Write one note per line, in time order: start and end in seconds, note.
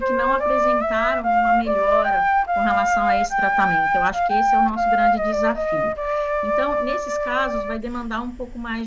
0.00 0.39 C5
0.39 0.80 D5
0.80 1.21 E5
1.23 1.64 F5
1.65 2.04 D5
2.04 2.45 G5
2.46 3.28 F5
3.29 4.12 G5
4.12 4.29 F5
4.29 4.70 G5
4.75 5.16 F5
5.16 5.33 D#5
5.33 5.53 D5
5.54 5.96 D#5
5.96 7.81 D5